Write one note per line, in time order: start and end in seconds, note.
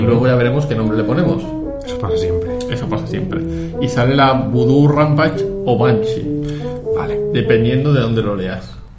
0.00 0.41 B3
0.42 0.81 C#4
0.81 1.21 D#4
1.21 1.42 E4
1.42 1.63 D#4
1.64 1.85 C#4
1.85 2.05 B3
2.05 2.45 A3
2.45 2.85 B3
2.85 3.06 E3
3.08 3.28 F#3
3.29 3.71 E3
3.73 4.13 B3
4.13 4.53 C4
4.53 4.95 A3
4.95 5.34 D4
5.34 5.75 G3
5.78 6.19 A3
6.21 6.60 D3
6.60 6.80 B3
6.84 7.02 A3
7.02 7.43 G#3
7.44 7.85 A3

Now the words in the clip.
luego ya veremos qué nombre le ponemos. Eso pasa siempre. Eso pasa siempre. Y sale la Voodoo Rampage o Banshee, Vale. dependiendo de dónde lo leas